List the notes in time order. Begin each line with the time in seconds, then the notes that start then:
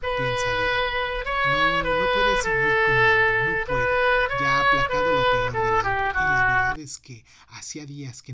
0.02 B4
1.25 C#5
1.83 B4
2.43 A4
3.68 B4
4.29 C#5
4.89 B4
5.53 A4
5.83 G4
6.13 F#4